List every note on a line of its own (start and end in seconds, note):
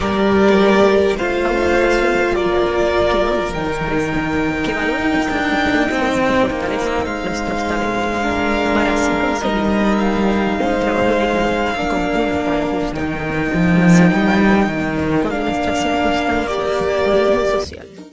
0.00 1.18 G3
0.00 1.17 G4
0.00 1.16 A#4
0.00 1.16 D5
1.16 2.37 A3
1.16 3.53 F4
1.16 2.34 C5
1.16 2.35 F5
2.35 3.53 A#3
2.35 5.88 A#4
2.35 3.52 D5
3.53 4.69 D#3
3.53 8.22 D#4
3.53 7.05 G5
4.69 5.27 D#4
5.30 5.89 D4
5.88 6.50 C4
5.88 8.23 C5
6.50 7.06 A#3
7.05 9.41 G#3
7.05 9.40 F5
8.22 9.39 D4
8.22 10.58 A#4
9.40 10.59 G3
9.40 11.75 D#4
9.40 9.99 D#5
9.99 12.93 F5
10.61 11.75 G#3
10.61 11.77 C5
11.75 12.92 A#3
11.75 12.94 D4
11.75 17.64 A#4
12.92 13.51 D#3
12.92 15.29 D#4
12.92 15.29 G5
13.54 14.11 F3
14.11 14.67 G3
14.67 15.26 D#3
15.26 17.61 A#3
15.26 16.47 D4
15.26 16.46 F5
16.46 17.64 G4
16.46 17.64 D5